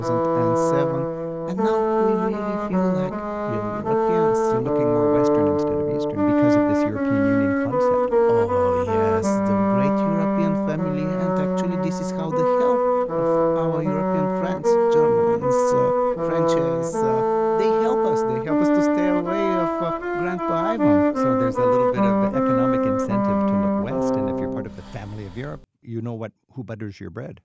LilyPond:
\new Staff \with { instrumentName = "bassoon" } { \time 4/4 \tempo 4 = 78 e2 a4 gis8 fis8 | gis4 a4 d2 | d'4 cis'4 b8 ais8 b8 a8 | g2 fis2 |
b4 e4 fis4 ais4 | b4 e4 a2 | d'4 e'4 f'8 e'8 d'8 c'8 | b8 g8 c'4 g4 c4 | }